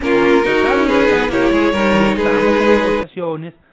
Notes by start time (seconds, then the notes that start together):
0.00 A#3 C#4 F4 A#4
0.43 D#4 F#4
0.66 C#4
0.87 G#4 B4
1.09 B3
1.28 A#3 E4 G4 C#5
1.51 G#3 G#4
1.72 G3 D#4 A#4
2.16 G#3 G#4 B4